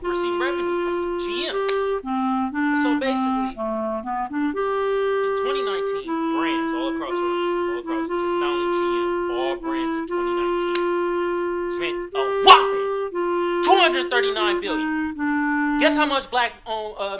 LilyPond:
\new Staff \with { instrumentName = "clarinet" } { \time 4/4 \tempo 4 = 119 f'2. g'4 | c'4 d'4 c'4 a4 | b8 d'8 g'2. | e'2 f'4. e'8 |
f'2. e'4 | f'1 | g'2 f'2 | g'8 f'8 dis'4 d'2 | }